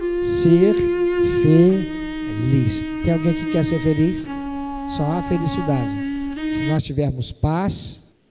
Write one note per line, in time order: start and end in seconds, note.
0.00 1.69 F4
1.71 4.24 D#4
4.25 6.36 C#4
6.36 6.78 D#4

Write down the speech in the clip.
Ser feliz. Tem alguém que quer ser feliz? Só há felicidade se nós tivermos paz,